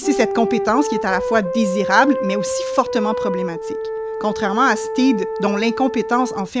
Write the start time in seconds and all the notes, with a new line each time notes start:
0.02 G4
0.71 A4
1.07 B4
1.41 C5
2.82 B4
3.51 A4